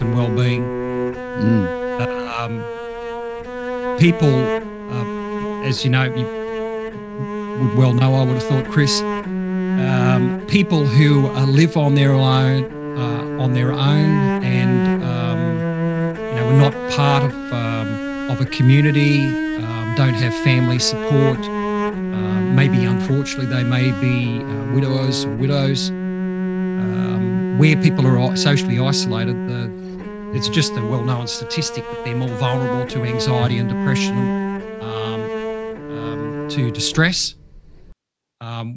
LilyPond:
\new Staff \with { instrumentName = "cello" } { \time 4/4 \tempo 4 = 52 b,4 b4 ais4 b8 a8 | gis4 a4 gis4 a8 gis8 | fis4 gis4 a4 d4 | g8 fis8 e4 a8 b8 cis'4 |
dis'4 e'4 a8 gis8 fis4 | cis'4 cis4 fis2~ | fis2 gis4 ais4 | b8 a8 g4 a4 d4 | }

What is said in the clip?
and well-being. Mm. Um, people, uh, as you know, you would well know. I would have thought, Chris, um, people who uh, live on their own, uh, on their own, and um, you know, we're not part of um, of a community, um, don't have family support. Uh, maybe, unfortunately, they may be uh, widowers or widows. Um, where people are socially isolated, the it's just a well-known statistic that they're more vulnerable to anxiety and depression, um, um, to distress, um,